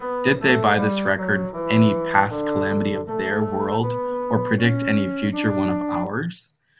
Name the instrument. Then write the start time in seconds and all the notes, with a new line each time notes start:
bassoon
0.00 B3
0.40 A3
0.76 G3
1.17 F#3
1.52 E3
2.29 D3
3.06 A3
3.80 B3
4.56 C#4
5.31 D4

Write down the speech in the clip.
Did they, by this record, any past calamity of their world or predict any future one of ours?